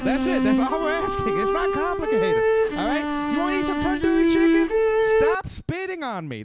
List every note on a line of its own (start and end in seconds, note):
0.00 0.67 C4
0.69 2.02 G4
2.02 2.68 A4
2.70 4.00 D4
4.00 4.67 E4
4.69 5.35 A4